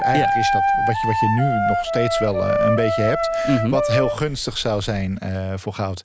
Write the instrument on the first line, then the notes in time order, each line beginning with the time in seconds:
flute
0.00 G5
0.93 A5
1.38 F5
1.84 E5
2.32 D5
2.76 E5
3.72 D5